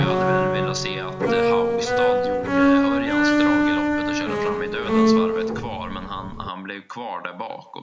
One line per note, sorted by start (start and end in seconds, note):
0.00 1.21 F#3
1.26 1.85 A#3
1.85 2.45 B3
2.46 3.06 C#4
3.06 4.26 D4
4.26 4.87 G#3
4.88 5.48 A3